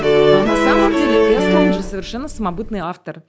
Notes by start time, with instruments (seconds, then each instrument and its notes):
0.00 cello D3, viola F#4, violin A4 D5
0.45 cello G#3, viola E4, violin B4 E5
0.91 cello A3, violin A4 C#5
1.35 cello F#3, viola D4, violin D5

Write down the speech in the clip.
А на самом деле Эслон же совершенно самобытный автор.